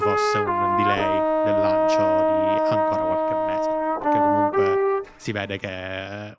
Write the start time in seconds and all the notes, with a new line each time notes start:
0.00 G#4
0.47 F4
0.98 D#4
4.03 D4
4.53 G4